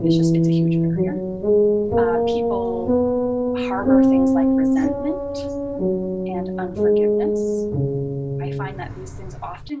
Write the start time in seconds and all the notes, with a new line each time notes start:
0.00 E3
0.95 F#3
1.42 G#3
1.91 A#3
2.86 B3
3.84 C4
4.82 C#4
5.79 F#3
6.75 G#3
7.73 C#3